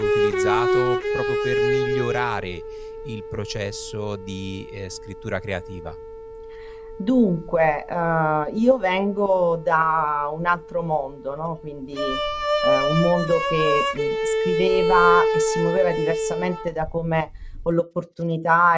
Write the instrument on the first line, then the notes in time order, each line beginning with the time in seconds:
violin
0.00 G#4
0.33 F#4
1.01 G#4
2.38 A4
11.95 D5
13.28 C#5
13.96 A4